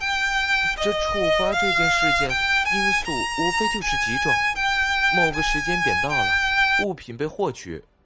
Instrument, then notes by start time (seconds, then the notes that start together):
violin
0.00 G5
0.77 D#5
1.52 F5
2.29 G5
2.65 G#5
3.04 A#5
3.81 G#5
4.55 G5
5.33 G#5
6.09 G5